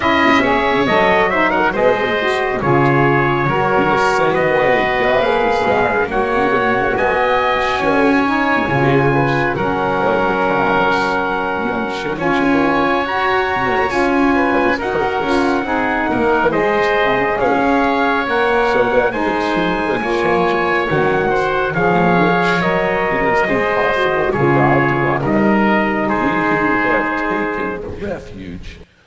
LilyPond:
<<
  \new Staff \with { instrumentName = "trumpet" } { \time 4/4 \tempo 4 = 69 e''4 dis''8 e''16 fis''16 dis''4 cis''4~ | cis''4 dis''4 f''4 fis''4 | gis''2. fis''4~ | fis''2 gis''4 ais''4 |
gis''4 fis''2 dis''4 | f''4 fis''4 gis''2 | fis''4 f''4 dis''2 | cis''4 dis''4 c''2 | }
  \new Staff \with { instrumentName = "oboe" } { \time 4/4 dis''8 cis''4 c''16 ais'16 c''4 gis'4 | ais'4 b'2 cis''4 | dis''4 cis''4. b'8 ais'4~ | ais'2 cis''2~ |
cis''8 b'8 ais'4 gis'8 ais'8 c''4 | cis''2 c''4 cis''4~ | cis''8 c''8 cis''4.~ cis''16 ais'16 c''4 | gis'4 ais'4 gis'2 | }
  \new Staff \with { instrumentName = "saxophone" } { \time 4/4 e'8 gis'8 a'8 dis'8 gis'8 fis'8 f'4 | fis'2 gis'4 fis'4~ | fis'4. dis'8 f'4 cis'4~ | cis'2 f'4 fis'4 |
f'4 fis'8 f'8 dis'4 gis'4~ | gis'4 ais'4 dis'4 f'4 | fis'4 gis'4 ais'4 gis'8 fis'8 | f'4 dis'2. | }
  \new Staff \with { instrumentName = "double bass" } { \time 4/4 cis'4 fis4 gis4 cis4 | fis4 b4 ais8 gis8 ais4 | b4 cis'4 cis4 fis4~ | fis2 cis'4 fis'4 |
cis'4 dis'8 cis'8 c'8 ais8 gis4 | cis'4 ais4 gis4 ais4 | dis4 f4 fis4 gis4 | cis4 g4 gis2 | }
>>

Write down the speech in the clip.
is an end of every dispute. In the same way, God desiring even more to show to the heirs of the promise the unchangeableness of his purpose, imposed on an oath, so that the two unchangeable things in which it is impossible for God to lie, we who have taken refuge